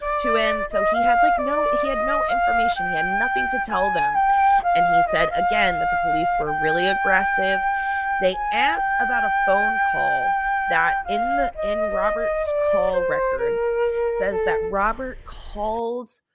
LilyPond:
\new Staff \with { instrumentName = "flute" } { \time 4/4 \tempo 4 = 130 d''4. dis''8 f''4 d''4 | dis''4 f''4 g''2 | gis''4 g''4 f''4 dis''8 f''8~ | f''2 g''2~ |
g''2 gis''4 g''4~ | g''1 | f''4 dis''2 d''4 | c''4 ais'2 a'4 | }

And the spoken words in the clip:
to him, so he had like no he had no information, he had nothing to tell them, and he said again that the police were really aggressive. They asked about a phone call that in the in Robert's call records says that Robert called